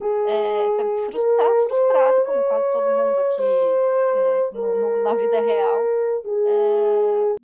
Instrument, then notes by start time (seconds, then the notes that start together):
horn
0.01 G#4
1.14 A#4
1.69 C5
2.25 C#5
3.38 C5
4.54 A#4
6.24 G#4